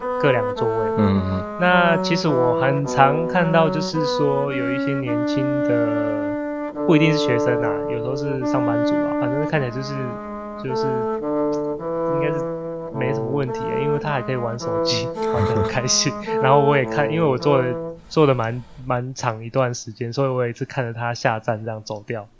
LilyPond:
\new Staff \with { instrumentName = "bassoon" } { \time 4/4 \tempo 4 = 107 b4 a4 gis4 fis4 | e4 b,4 fis4 b4 | cis'4 d'2. | d2. d'4~ |
d'4 gis2 a4 | d4 e2 a,4 | a4 gis4 e4 a4 | gis4 a4 a,4 e4 | }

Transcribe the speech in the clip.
各两个座位，嗯嗯嗯。那其实我很常看到，就是说有一些年轻的。不一定是学生呐、啊，有时候是上班族啊，反正看起来就是就是应该是没什么问题啊，因为他还可以玩手机， 玩的很开心。然后我也看，因为我坐的坐的蛮蛮长一段时间，所以我也是看着他下站这样走掉。